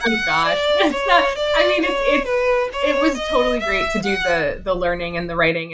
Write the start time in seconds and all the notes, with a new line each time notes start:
0.00 F#5
0.44 D5
0.91 C#5
1.35 D5
1.82 C#5
2.24 B4
2.72 C#5
3.14 D#5
3.59 E5
4.03 F#5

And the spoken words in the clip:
Oh gosh, it's not. I mean, it's it's it was totally great to do the the learning and the writing.